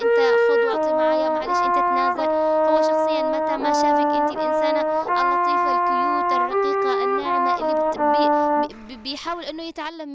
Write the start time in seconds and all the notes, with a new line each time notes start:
0.00 A#4
0.72 D#4
1.45 F4
2.15 D#4
3.61 D4
4.33 D#4
5.07 F4
6.50 G4
7.23 F4
7.59 D#4
7.97 D4